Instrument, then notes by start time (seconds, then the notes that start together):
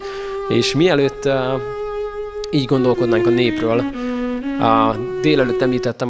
viola
0.00 G4
1.00 G#4
2.72 F#4
2.95 F4
3.44 D#4
3.71 C#4
3.93 B3
4.42 C#4
4.93 F#4